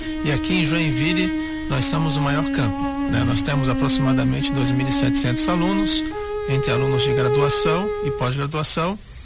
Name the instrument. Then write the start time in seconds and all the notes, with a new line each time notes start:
viola
0.00 D#4
1.75 C#4
3.51 C4
4.38 C#4
5.24 D#4
6.10 G#4